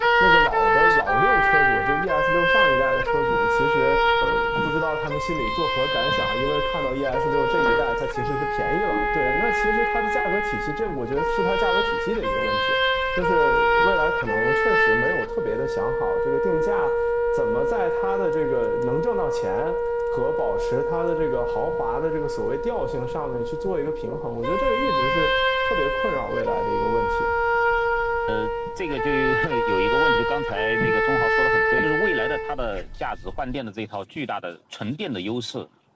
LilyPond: \new Staff \with { instrumentName = "oboe" } { \time 4/4 \tempo 4 = 59 ais'8 a'8 g'4 c''4 ais'4~ | ais'4 c''2 ais'4 | gis'2. ais'4 | c''4 ais'4 a'4 ais'4~ |
ais'1~ | ais'1 | c''2 ais'2~ | ais'8 a'8 ais'4 a'2 | }